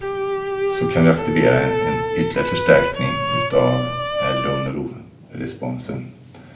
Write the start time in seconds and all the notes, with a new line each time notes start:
0.00 G4
1.16 A4
2.35 B4
2.94 C#5
3.50 D5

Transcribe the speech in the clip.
Så kan vi aktivera en, en ytterligare förstärkning utav den här lugn och ro-responsen.